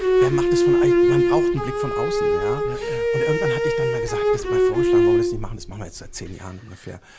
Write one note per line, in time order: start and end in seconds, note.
0.00 0.29 F#4
0.29 1.56 F4
1.56 2.82 G#4
2.82 4.08 A#4
4.08 4.39 G#4
4.44 4.73 F#4
4.73 5.37 F4